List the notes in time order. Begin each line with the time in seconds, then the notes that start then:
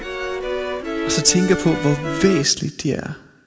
0.00 A#3 F#4 C#5 F#5
0.40 B3 B4 D5
0.80 C#4 E4 A4 E5
1.24 D4 F#5
1.64 B3 B4
2.02 C#4 E4 E5
2.26 G#4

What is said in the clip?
og så tænker på, hvor væsentligt det er,